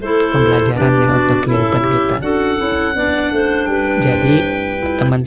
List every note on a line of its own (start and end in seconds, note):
0.00 0.73 A3
0.00 0.73 E4
0.00 0.74 A4
0.00 0.75 C5
0.73 1.49 B3
0.73 1.46 D4
0.73 1.10 G4
0.73 1.48 D5
1.10 1.45 F#4
1.45 2.21 C#4
1.45 2.18 E4
1.45 1.81 A4
1.45 2.21 E5
1.81 2.18 G4
2.21 2.58 D4
2.21 2.57 F#4
2.21 2.95 A4
2.21 3.65 F#5
2.57 2.95 C#4
2.57 2.93 E4
2.95 3.31 B3
2.95 4.78 D4
2.95 3.32 D5
3.31 3.66 A3
3.31 3.70 C5
3.65 5.12 G3
3.65 5.12 B4
3.65 5.11 G5
4.78 5.12 E4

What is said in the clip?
pembelajaran ya untuk kehidupan kita. Jadi, teman